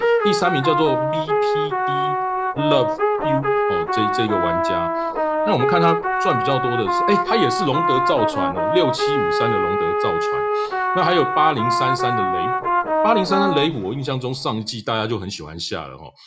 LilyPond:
\new Staff \with { instrumentName = "trombone" } { \time 4/4 \tempo 4 = 140 ais'8 gis'8 fis'8 f'8 dis'4 gis'4 | fis'2 dis'4 gis'8 dis'8 | gis'4 fis'4 e'2 | dis'4 gis'4 fis'2 |
f'4 fis'4 f'4 dis'8 cis'8 | dis'4 gis'2.~ | gis'4 fis'2 f'4 | fis'4. f'8 dis'4 cis'4 | }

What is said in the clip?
第三名叫做 VPD Love You 哦，这这个玩家，那我们看他赚比较多的是，哎，他也是龙德造船哦，六七五三的龙德造船。那还有八零三三的雷虎，八零三三雷虎，我印象中上一季大家就很喜欢下了哈。